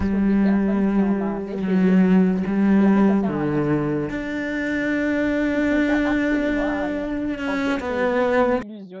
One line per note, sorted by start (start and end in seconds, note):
0.00 1.61 G3
1.61 2.43 F#3
2.47 3.27 G3
3.27 4.09 D3
4.09 7.38 D4
7.38 7.79 C#4
7.79 8.62 B3